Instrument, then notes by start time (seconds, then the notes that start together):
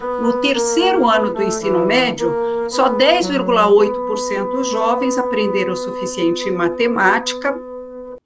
bassoon
0.00 B3
0.53 A#3
1.10 B3
1.33 A3
1.60 E3
2.18 A#3
2.71 B3
3.21 F#3
3.74 B3